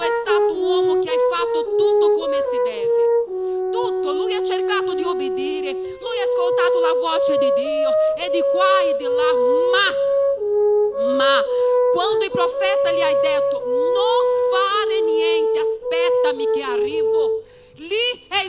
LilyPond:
\new Staff \with { instrumentName = "horn" } { \time 4/4 \tempo 4 = 110 ais'8 gis'8 fis'4 b'8 ais'8 gis'4 | cis''8 b'8 ais'4 fis'2~ | fis'2. b'4~ | b'4 cis''4 dis''4 cis''4~ |
cis''8 b'4. cis''4 gis'4 | cis''4 b'4 a'8 b'8 cis''4~ | cis''4 b'2 a'4~ | a'4 b'4 a'8 gis'8 a'4 | }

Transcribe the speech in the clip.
è stato un uomo che ha fatto tutto come si deve. Tutto, lui ha cercato di obbedire, lui ha ascoltato la voce di Dio e di qua e di là, ma, ma quando il profeta gli ha detto non fare niente, aspettami che arrivo, lì è